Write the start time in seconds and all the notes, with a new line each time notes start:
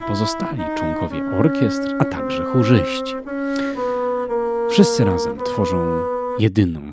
0.00 E4
0.57 D#4
1.09 C#4
2.15 C4
3.25 C#4
3.75 B3
4.28 A#3
5.37 B3